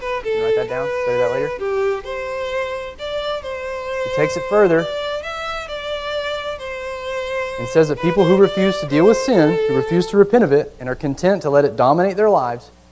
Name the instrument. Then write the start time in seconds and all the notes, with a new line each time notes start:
violin
0.00 B4
0.23 A4
0.68 B4
1.58 G4
2.04 C5
2.98 D5
3.42 C5
4.77 D5
5.22 E5
5.68 D5
6.58 C5
7.96 B4
8.17 C5
8.42 D5
8.90 C5
9.31 A4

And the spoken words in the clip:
So you can write that down, study that later. He takes it further and says that people who refuse to deal with sin, who refuse to repent of it, and are content to let it dominate their lives,